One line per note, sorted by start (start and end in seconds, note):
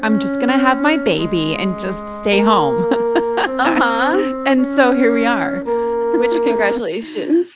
0.00 1.13 C#4
1.18 2.30 G#3
2.30 3.43 A#3
3.44 4.55 C4
4.55 5.64 C#4
5.64 6.78 A#3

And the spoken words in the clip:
I'm just going to have my baby and just stay home. uh-huh. And so here we are. Which congratulations.